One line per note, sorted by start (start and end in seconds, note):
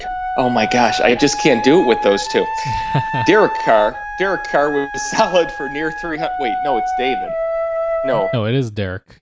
0.00 1.11 F#5
1.14 2.23 G#5
2.23 3.90 A5
3.91 6.13 G#5
6.15 7.25 F#5
7.25 8.36 E5